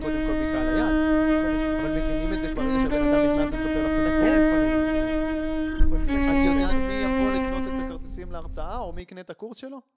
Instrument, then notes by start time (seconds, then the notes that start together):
viola
0.00 D#4
2.57 C4
2.90 D4
3.51 D#4
6.06 C#4
6.68 C4